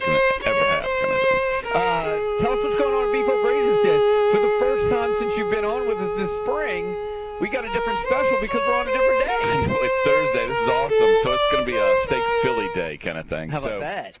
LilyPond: \new Staff \with { instrumentName = "violin" } { \time 4/4 \tempo 4 = 149 c''4 cis''4 c''2 | ais'4 gis'2.~ | gis'1~ | gis'1~ |
gis'2. ais'4 | c''4 cis''4 c''4 ais'4 | c''2 ais'4 a'4 | d''4 c''4 ais'2 | }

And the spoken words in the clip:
can ever yeah. have, kind of thing. Uh, tell us what's going on at Beef O'Brady's. For the first time since you've been on with us this spring, we got a different special because we're on a different day. I know it's Thursday. This is awesome. So it's going to be a steak Philly day kind of thing. How so, about that?